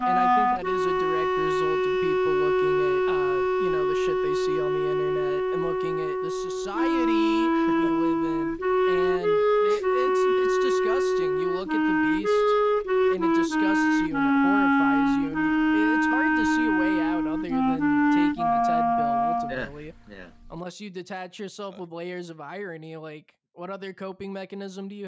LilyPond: \new Staff \with { instrumentName = "clarinet" } { \time 4/4 \tempo 4 = 98 b4 fis'2.~ | fis'1~ | fis'2. e'4~ | e'2 fis'4 gis'4 |
fis'2. dis'4 | gis'4 fis'8 e'8 dis'4 cis'4~ | cis'4 dis'2.~ | dis'8 c'8 d'4 ais2 | }